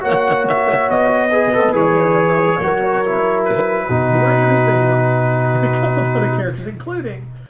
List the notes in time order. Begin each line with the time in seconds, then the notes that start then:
0.00 A#3 F#4 C#5 F#5
0.48 E5
0.89 B3 D#5
1.31 G#4 B4
1.53 A4
1.72 E3 G#4 C#5
2.59 F#3 F#4 A#4
3.05 E4
3.44 B4
3.86 B2 D#4 F#4